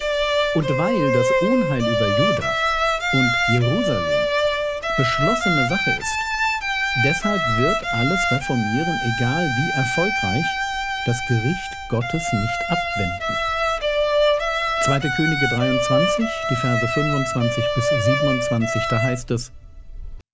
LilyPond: \new Staff \with { instrumentName = "violin" } { \time 4/4 \tempo 4 = 100 d''4 c''2 d''4 | e''4 f''4 d''2 | e''4 f''8 g''8 a''4 g''4 | e''4 f''4 g''2~ |
g''1 | f''2 e''4 d''4 | e''4 fis''4 d''4 e''4~ | e''4 d''2 e''4 | }